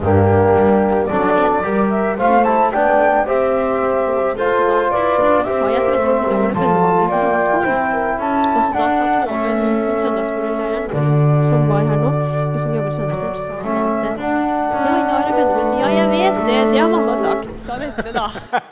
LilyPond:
<<
  \new Staff \with { instrumentName = "flute" } { \time 4/4 \tempo 4 = 110 g'2 d''4. e''8 | f''8 a''8 g''4 e''2 | c''4 d''4 e''2 | a''4 g''2 a''4 |
fis''4 e''2. | d''1~ | d''4 e''4 fis''2~ | fis''4 e''2. | }
  \new Staff \with { instrumentName = "horn" } { \time 4/4 d'2 a'4 ais'4 | c''4 d''4 c''2 | a'4 b'4 c''4. ais'8 | a'4 d''4 c''8 ais'8 a'4~ |
a'1~ | a'1~ | a'1 | b'2 a'4. g'8 | }
  \new Staff \with { instrumentName = "trombone" } { \time 4/4 ais2 d'4 g'4 | f'8 e'8 d'4 g'2 | f'2 g'4 c'4 | f'2 e'2 |
d'4 cis'2. | fis'1~ | fis'4 cis'4 d'2~ | d'2. cis'4 | }
  \new Staff \with { instrumentName = "double bass" } { \time 4/4 g,4 g4 fis4 g4 | a4 b4 c'2 | f'4 e'8 d'8 c'8 ais8 a8 g8 | f4 ais4 c'4 cis'4 |
d'4 a2. | d1 | fis4 a4 d'4 cis'4 | b8 a8 g4 a2 | }
>>